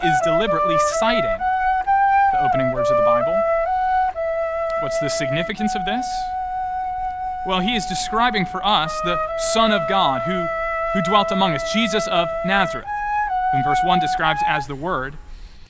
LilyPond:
\new Staff \with { instrumentName = "flute" } { \time 4/4 \tempo 4 = 131 fis''8 e''8 d''4 e''4 fis''4 | g''4 fis''8 e''8 d''4 e''4 | fis''4 e''2. | fis''1~ |
fis''2.~ fis''16 dis''8.~ | dis''16 e''2.~ e''8.~ | e''1 | gis''4 fis''2 gis''4 | }